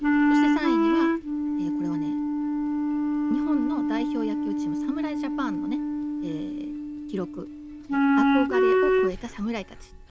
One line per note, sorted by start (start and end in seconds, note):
0.00 0.60 D4
0.60 1.18 E4
1.18 7.85 D4
7.88 8.49 C#4
8.49 9.10 F#4